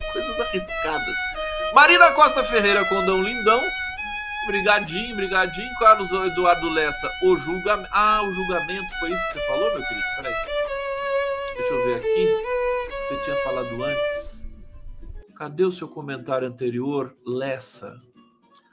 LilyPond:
\new Staff \with { instrumentName = "violin" } { \time 4/4 \tempo 4 = 135 dis''4. e''8 fis''4 dis''4 | cis''4 dis''4 e''4 fis''4~ | fis''4 gis''2 fis''4~ | fis''1~ |
fis''2 gis''2 | fis''8 e''8 d''4 fis''4 e''8 d''8 | cis''2 b'4 a'4 | b'4 cis''2 d''4 | }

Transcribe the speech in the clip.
coisas arriscadas. Marina Costa Ferreira, Condão Lindão, Brigadinho, brigadinho. Carlos Eduardo Lessa, o julgamento. Ah, o julgamento, foi isso que você falou, meu querido? Peraí. Deixa eu ver aqui. Que você tinha falado antes. Cadê o seu comentário anterior, Lessa?